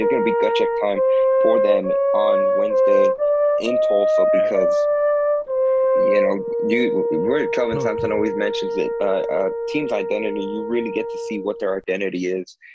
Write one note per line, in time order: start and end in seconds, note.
0.00 0.90 A#4
0.94 1.83 C5
1.83 2.69 C#5
2.69 3.15 C5
3.18 3.63 D5
3.64 4.53 D#5
4.53 5.44 D5
5.46 6.35 C5
6.35 11.81 A#4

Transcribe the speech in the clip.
It's going to be gut check time for them on Wednesday in Tulsa because you know, you where Kelvin oh. Sampson always mentions it. Uh, uh, team's identity. You really get to see what their identity is